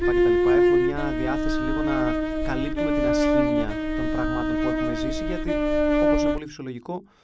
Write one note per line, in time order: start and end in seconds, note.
0.00 0.91 F4
0.97 2.75 D#4
2.75 3.66 D4
3.69 5.46 D#4
5.46 6.37 D4